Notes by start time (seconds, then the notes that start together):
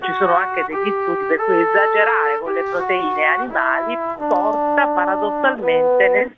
0.01 F#4
0.73 G4
1.38 A4
2.46 G4
2.79 F#4
3.49 E4
4.18 D4
5.58 B3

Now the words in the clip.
ci sono anche degli studi per cui esagerare con le proteine animali porta paradossalmente nel